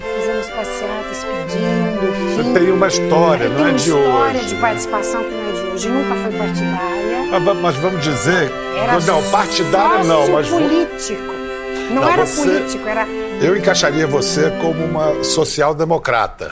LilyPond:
<<
  \new Staff \with { instrumentName = "violin" } { \time 4/4 \tempo 4 = 124 f''2 e''4 d''4~ | d''4 c''2 d''4 | e''4 f''4 c''4 d''4 | e''4 f''8 g''8 a''2 |
g''8 f''4 e''4 d''4 e''8~ | e''8 c''4 d''4 e''4.~ | e''1 | d''8 e''16 f''16 d''2 c''4 | }
  \new Staff \with { instrumentName = "violin" } { \time 4/4 c''4 d''4. c''4. | b'4 g'4 a'4 g'4~ | g'4 f'2. | g'4 a'8 ais'8 c''4 d''4~ |
d''2 c''8 b'4.~ | b'8 a'4 g'2~ g'8~ | g'2. a'4~ | a'8 f'8 g'4. f'8 e'4 | }
  \new Staff \with { instrumentName = "viola" } { \time 4/4 a'4 g'4. a'16 ais'16 a'4 | g'8 f'8 e'4 f'4 d'4 | c'2. ais4~ | ais4 c'4 f'2 |
g'2.~ g'8 e'8~ | e'4. d'4 c'4.~ | c'1~ | c'2 b4 g4 | }
  \new Staff \with { instrumentName = "cello" } { \time 4/4 a4 b4 c'4 f4 | g4 c4 f4 b4 | c'4 a2 ais4 | g4 f4 f'8 e'8 d'8 c'8 |
b4. c'4 g4 gis8~ | gis8 a4 b4 c'4.~ | c'8 c4 c'4 b8 a8 g8 | f8 d8 g8 f8 g8 f,8 c4 | }
>>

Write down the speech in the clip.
fizemos passeatas pedindo fim. Você tem uma história, Eu não é uma de história hoje. de né? participação que não é de hoje. Nunca foi partidária. Mas, va- mas vamos dizer. Era não, partidária não, mas. político. Não, Não, era você- político, era Eu encaixaria você como uma social-democrata.